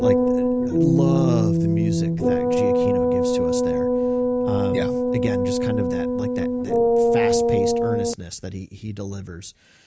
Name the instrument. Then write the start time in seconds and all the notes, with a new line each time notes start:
tuba
0.00 B3
0.70 E3
2.22 B3
6.69 A#3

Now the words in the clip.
Like, I love the music that Giacchino gives to us there. Um, Yeah. Again, just kind of that like that that fast paced earnestness that he he delivers.